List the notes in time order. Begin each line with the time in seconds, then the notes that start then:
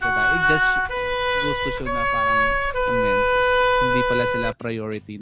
0.00 F#4
0.89 B4
1.85 C#5
2.74 B4